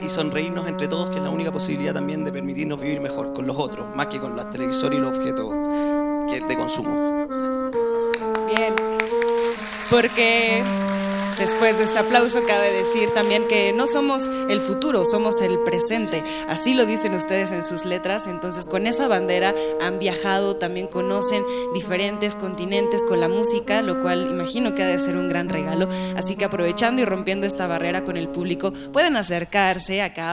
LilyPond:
\new Staff \with { instrumentName = "bassoon" } { \time 4/4 \tempo 4 = 66 fis2. cis4 | gis4 c'4 d'4 dis'8 d'8 | c'8 ais8 a4 ais8 gis4 g8~ | g8 a4 ais2 c'8~ |
c'8 ais4 dis'2~ dis'8~ | dis'8 dis2~ dis8 b4 | gis4 ais4 c'4 cis'4 | fis4 gis4 cis2 | }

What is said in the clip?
y sonreírnos entre todos, que es la única posibilidad también de permitirnos vivir mejor con los otros, más que con las televisores y los objetos de consumo. Bien. Porque después de este aplauso cabe decir también que no somos el futuro, somos el presente. Así lo dicen ustedes en sus letras. Entonces, con esa bandera han viajado, también conocen diferentes continentes con la música, lo cual imagino que ha de ser un gran regalo. Así que aprovechando y rompiendo esta barrera con el público, pueden acercarse. Acá